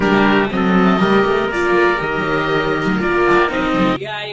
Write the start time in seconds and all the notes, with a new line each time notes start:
0.00 G3 D4 G4 A#4
0.50 F#3 C4 A4 D#5
0.99 G3 G4 A#4
1.25 A3
1.49 A#3 F4 D5
1.96 D#3 G4 D#5
2.99 A#3 F4 D5
3.48 C4 D#4 D#5
3.74 A4